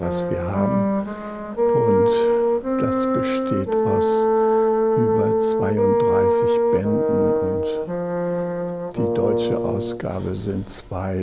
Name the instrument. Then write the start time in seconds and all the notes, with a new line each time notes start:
bassoon
0.00 F3
0.52 G3
1.04 G#3
1.56 A#3
2.62 C4
3.66 A3
5.75 A#3
6.81 D#3
7.86 F3
8.94 A#2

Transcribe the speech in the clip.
was wir haben. Und das besteht aus über 32 Bänden und die deutsche Ausgabe sind zwei